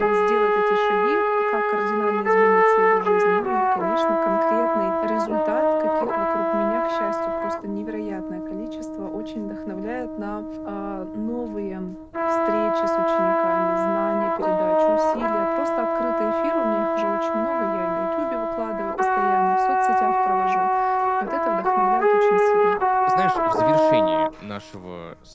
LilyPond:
\new Staff \with { instrumentName = "trombone" } { \time 4/4 \tempo 4 = 79 gis'2. a'4 | gis'8 fis'8 e'2 dis'4 | e'2 dis'2~ | dis'1 |
e'2. dis'4 | e'1~ | e'4 fis'2. | e'8 fis'8 gis'4 fis'8. e'16 dis'4 | }